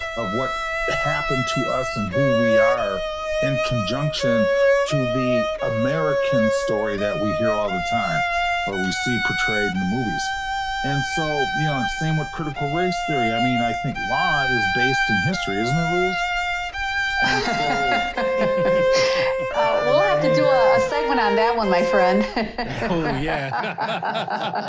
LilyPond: \new Staff \with { instrumentName = "violin" } { \time 4/4 \tempo 4 = 86 e''2. cis''4 | dis''2 cis''4 dis''4 | cis''2 dis''4 f''4~ | f''8 fis''4. g''2~ |
g''2 f''2 | g''2 f''2 | g''4 f''4 c''2 | d''4 c''4 ais'4 c''4 | }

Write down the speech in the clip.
of what happened to us and who we are in conjunction to the American story that we hear all the time or we see portrayed in the movies. And so, you know, and same with critical race theory. I mean, I think law is based in history, isn't it, Luz? So, uh, we'll have to do a, a, segment on that one, my friend. oh yeah.